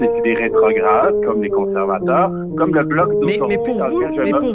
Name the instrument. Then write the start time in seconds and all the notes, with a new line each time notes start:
tuba
0.00 A#3
0.51 A3
1.00 G#3
1.48 G3
2.00 F3
2.49 D#3
3.00 G#3
3.49 A#3
4.00 D#4
4.22 D4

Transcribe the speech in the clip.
des idées rétrogrades, comme les conservateurs comme le bloc mais, mais, pour vous, mais pour